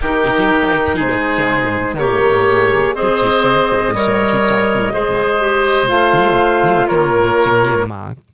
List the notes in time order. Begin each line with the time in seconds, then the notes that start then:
0.01 D#3 D#4 G4 A#4
0.96 G#3 G#4 C5
1.94 A#3 G4 A#4 C#5
2.47 G#4
2.94 C4 G#4 C5 D#5
3.93 G3 A#4 C#5
4.92 G#3 G#4 C5
5.40 G4
5.87 A3 F4 F5
6.87 A#3 A#4 C#5